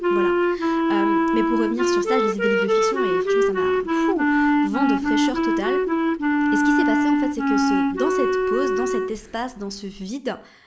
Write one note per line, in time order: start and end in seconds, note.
0.00 0.58 F4
0.58 1.76 E4
1.76 2.04 F4
2.04 2.34 A4
2.38 2.67 A#4
2.67 2.94 A4
2.94 3.23 F#4
3.24 3.52 G4
3.52 3.82 F#4
3.84 4.14 E4
4.15 4.70 D4
4.70 4.99 C#4
5.02 5.31 D4
5.32 5.60 E4
5.60 5.86 F#4
5.86 6.16 E4
6.19 7.35 D4
7.35 7.94 C#4
7.94 9.12 F#4